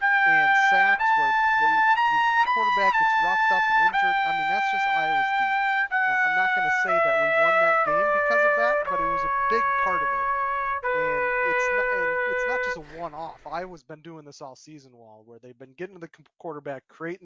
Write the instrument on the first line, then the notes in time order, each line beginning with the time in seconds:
trumpet
0.00 G5
0.98 A5
1.96 A#5
2.45 B5
2.93 A5
3.93 G5
5.90 F#5
6.88 E5
7.86 D5
8.86 C#5
10.82 B4